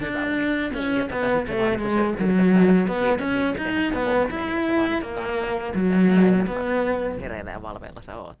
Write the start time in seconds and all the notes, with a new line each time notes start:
0.00 D4
0.73 C#4
1.10 B3
1.47 A3
1.78 G#3
2.19 F#3
2.87 B3
3.19 C#4
3.57 D#4
3.93 B3
4.30 E4
5.01 A#3
5.74 F#3
6.47 B3